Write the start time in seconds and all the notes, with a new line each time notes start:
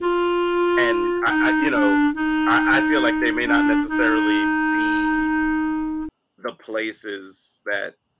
0.01 F4
1.26 D#4
1.71 D4
2.13 D#4
3.44 D4
3.86 D#4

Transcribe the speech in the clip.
and i, I you know I, I feel like they may not necessarily be the places that